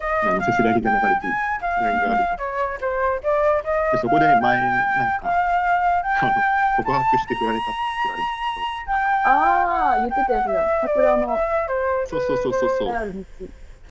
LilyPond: \new Staff \with { instrumentName = "flute" } { \time 4/4 \tempo 4 = 149 dis''4 f''4 g''4 gis''4 | f''2 cis''4 c''4 | d''4 dis''4 f''4 g''4~ | g''4 f''2 g''4~ |
g''4 a''4 ais''2~ | ais''2 g''2 | fis''4 g''8 fis''8 e''4 d''4 | e''4 c''4 b'4 c''4 | }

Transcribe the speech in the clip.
あの、せせらぎが流れていせせらぎがある。で、そこで前、なんか、あの、告白して振られたってあるんですけど、ああ、言ってたやつだ。桜のそうそうそうそうそう。ある道。